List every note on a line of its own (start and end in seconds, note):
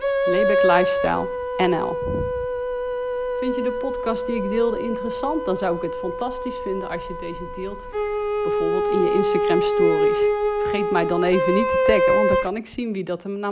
0.00 1.13 C#5
1.13 7.92 B4
7.92 11.31 G#4
11.31 12.44 C5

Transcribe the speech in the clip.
lebeklifestyle.nl. Vind je de podcast die ik deelde interessant? Dan zou ik het fantastisch vinden als je deze deelt, bijvoorbeeld in je Instagram stories. Vergeet mij dan even niet te taggen, want dan kan ik zien wie dat naar